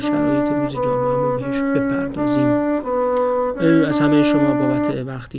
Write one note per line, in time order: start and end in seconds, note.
0.00 0.71 D4
0.73 1.39 B3
1.39 2.09 C#4
2.15 2.83 D4
2.83 3.53 B3
3.54 3.88 C#4
3.88 4.94 D4